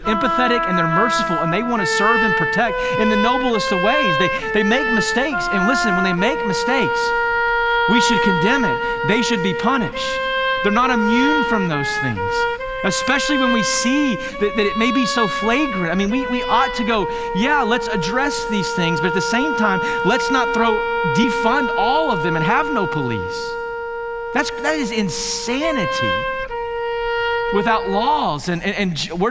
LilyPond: \new Staff \with { instrumentName = "oboe" } { \time 4/4 \tempo 4 = 68 e'2 a'4 b'4 | c''4 a'4 f'4 ais'4~ | ais'2.~ ais'16 c''8.~ | c''16 ais'4 gis'8 ais'8 c''4.~ c''16~ |
c''16 cis''2 b'4 ais'8.~ | ais'1~ | ais'1~ | ais'4 c''4 ais'2 | }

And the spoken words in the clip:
empathetic and they're merciful and they want to serve and protect in the noblest of ways. They, they make mistakes. And listen, when they make mistakes, we should condemn it. They should be punished. They're not immune from those things. Especially when we see that, that it may be so flagrant. I mean, we, we ought to go, yeah, let's address these things, but at the same time, let's not throw, defund all of them and have no police. That's, that is insanity without laws. And, and, and where